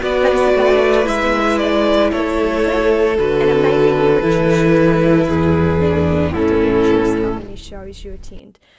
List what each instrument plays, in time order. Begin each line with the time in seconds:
0.00 cello B3, viola F#4, violin B4 D5
0.54 cello A3
1.04 cello G#3, viola E4, violin E5
1.58 violin D5
2.11 cello A3, violin A4 C#5
3.18 cello D3, viola F#4, violin B4
4.22 cello E3, viola E4
5.28 cello E2, violin G#4
5.80 viola D4
6.31 cello A2, viola C#4, violin E4 A4